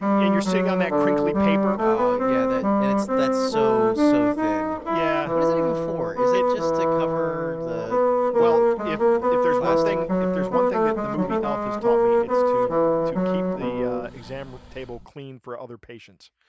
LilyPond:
\new Staff \with { instrumentName = "bassoon" } { \time 4/4 \tempo 4 = 137 g4 fis4 d4 g4 | a8 b8 c'4 g4 c'4 | a4 d'4 dis'4 e'4 | e2 b4 e4~ |
e2 b4 ais4 | gis8 ais8 b4 e4 fis4 | b8 a8 gis8 fis16 a16 gis4 ais4 | b4 e4 fis4 b,4 | }